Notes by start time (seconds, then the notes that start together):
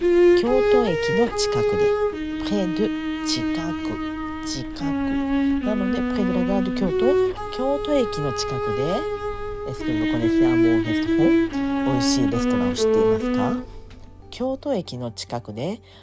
0.01 F4
0.46 G#4
0.86 A#4
1.29 G#4
2.13 D#4
4.79 C#4
5.61 B3
6.87 F#4
7.36 G#4
9.80 D#4
10.21 E4
10.84 D#4
11.06 E4
11.51 C#4
12.32 B3
12.77 A3
13.20 B3